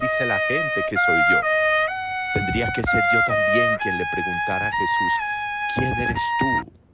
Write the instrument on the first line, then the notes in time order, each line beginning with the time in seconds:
trumpet
0.00 D#5
0.94 F5
1.42 D#5
1.87 F#5
2.86 F5
3.29 D#5
3.79 G#5
4.71 A#5
5.19 G#5
6.14 A#5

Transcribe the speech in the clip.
dice la gente que soy yo? Tendría que ser yo también quien le preguntara a Jesús, ¿quién eres tú?